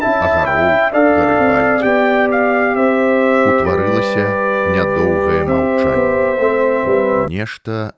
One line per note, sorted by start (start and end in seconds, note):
0.00 0.92 C#4
0.00 0.91 E4
0.00 0.92 E5
0.00 0.45 A5
0.45 0.91 G5
0.92 1.38 D4
0.92 1.81 A4
0.92 2.74 D5
0.92 1.82 F5
1.38 1.83 C4
1.81 2.74 B3
1.81 6.36 G4
1.81 2.27 G5
2.31 2.75 F5
2.74 3.65 C4
2.74 3.67 C5
2.74 3.65 E5
3.65 5.46 G3
3.65 5.46 B4
3.65 5.47 D5
5.46 5.92 C4
5.46 6.82 C5
5.46 7.28 E5
5.94 6.37 B3
6.37 6.83 A3
6.37 7.28 C4
6.84 7.28 G3
6.84 7.28 B4